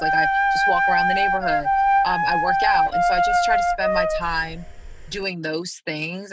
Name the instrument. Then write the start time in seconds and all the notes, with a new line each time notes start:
flute
0.00 G5
1.40 F5
1.63 G5
2.04 G#5
2.46 G5
2.91 F5
3.79 D#5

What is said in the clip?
Like I just walk around the neighborhood. Um, I work out, and so I just try to spend my time doing those things.